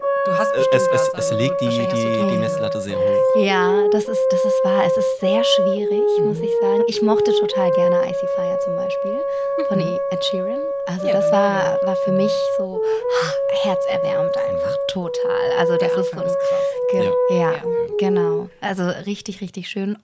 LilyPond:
\new Staff \with { instrumentName = "horn" } { \time 4/4 \tempo 4 = 104 cis''4 c''4 cis''2~ | cis''4 c''4 gis'4 c''4~ | c''4 cis''4 gis'4 ais'4 | gis'4 c''4 cis''2~ |
cis''2. d''4 | cis''2 a'8 b'8 cis''4~ | cis''2 b'2 | cis''4 b'4. ais'8 gis'4 | }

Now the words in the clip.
Du hast äh, bestimmt es, was. es, es also legt du- die, die, die. Messlatte sehr hoch. Ja, das ist, das ist wahr. Es ist sehr schwierig, muss ich sagen. Ich mochte total gerne Icy Fire zum Beispiel von Ed Sheeran. Also Ja, das war, war für mich so ha, herzerwärmend einfach total. Also das Der ist so ein, ist krass. Ge Ja. ja. Ja. genau. Also richtig, richtig schön.